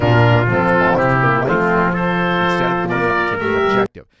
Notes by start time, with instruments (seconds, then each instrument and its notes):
0.00 double bass A#2, horn D4, trumpet F4, oboe A#4
0.47 double bass F3, horn C4, oboe A4
0.96 double bass C3, trumpet E4, oboe G4
1.22 horn A#3
1.46 double bass F3, horn A3, trumpet C4, oboe F4
1.90 horn F4, trumpet A4, oboe C5
2.89 double bass A#3, trumpet A#4, oboe D5
3.39 double bass A3, horn G4, oboe E5
3.65 double bass G3